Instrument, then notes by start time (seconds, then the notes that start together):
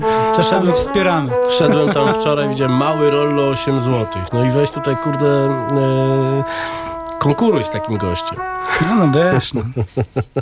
trombone
0.01 A3
0.65 B3
0.84 C#4
1.29 B3
1.94 A3
2.37 G#3
2.58 E4
4.30 D#4
4.72 E4
7.49 D#4
7.93 E4
8.36 F#4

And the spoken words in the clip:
Czasami, czasami Szedłem- wspieramy. Szedłem tam wczoraj, widziałem mały rollo 8 zł. No i weź tutaj, kurde, e, konkuruj z takim gościem. No, no wiesz, no.